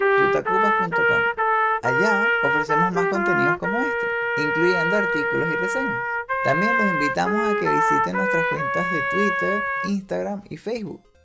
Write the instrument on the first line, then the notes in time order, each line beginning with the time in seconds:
trumpet
0.00 G4
0.45 A4
0.91 A#4
1.37 A4
1.84 A#4
2.68 A4
2.94 G4
3.14 F4
3.63 A#4
6.28 C5
7.24 G#4
7.64 A4
8.13 B4
8.56 C#5